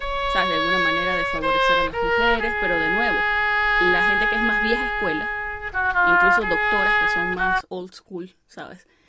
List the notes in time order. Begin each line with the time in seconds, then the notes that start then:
0.00 C#5
1.41 C5
1.92 A#4
2.38 G#4
5.73 F#4
5.93 F4
6.41 G#4
7.37 F#4